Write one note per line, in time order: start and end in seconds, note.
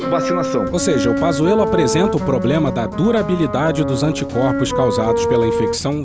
0.00 0.72 C4
0.74 1.43 C#4
1.43 2.15 A3
2.18 2.90 F#3
2.90 3.60 G#3
3.60 4.31 C#3
4.31 4.67 C#4
4.68 5.03 B3
5.03 5.76 A#3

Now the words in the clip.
vacinação. Ou seja, o Pazuello apresenta o problema da durabilidade dos anticorpos causados pela infecção